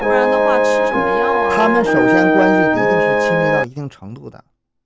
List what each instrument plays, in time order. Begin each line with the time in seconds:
0.00 tuba G#3, trombone D#4, horn C5, trumpet G#5
0.92 tuba C#4, trombone F4, horn A#4
1.84 tuba D#4, trombone D#4, trumpet G5
2.73 tuba G#3, horn C5, trumpet G#5